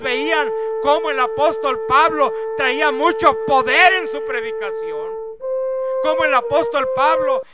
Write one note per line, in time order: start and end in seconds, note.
0.00 5.39 A4
5.40 6.41 C5
6.41 6.74 A#4
6.76 7.43 C5